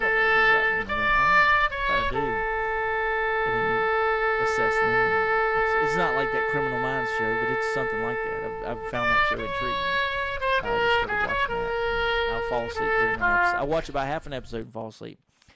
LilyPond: \new Staff \with { instrumentName = "oboe" } { \time 4/4 \tempo 4 = 141 a'2 d''2 | cis''4 a'2.~ | a'1~ | a'1~ |
a'1~ | a'4 d''4 cis''2~ | cis''8 c''8 ais'4 gis'8 cis''8 ais'4~ | ais'2 a'4 f'4 | }